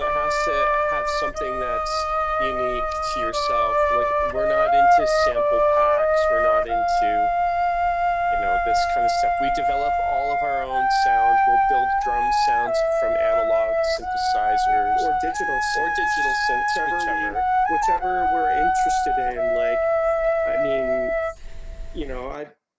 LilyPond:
\new Staff \with { instrumentName = "flute" } { \time 4/4 \tempo 4 = 90 d''2 dis''2~ | dis''4 d''4. dis''8 f''8 dis''8 | d''4 dis''4 f''2~ | f''1 |
g''2 gis''4 e''4~ | e''4 fis''2 gis''4~ | gis''2 fis''8 gis''16 a''16 fis''4~ | fis''4 e''2. | }